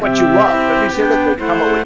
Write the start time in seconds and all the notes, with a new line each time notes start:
0.00 C3 C4 G4 E5
0.46 C4 E4
0.88 B3 D4 G5
1.36 A3 E4 C5 F#5